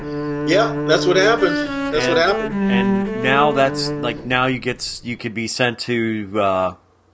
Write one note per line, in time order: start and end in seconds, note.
0.00 1.38 D3
1.38 1.66 D4
1.66 1.94 C#4
1.95 2.23 B3
2.26 2.51 A3
2.51 3.05 G3
3.05 3.60 A3
3.60 4.16 D3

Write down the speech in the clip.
Yeah, that's what happened. That's and, what happened. And now that's like now you get you could be sent to uh,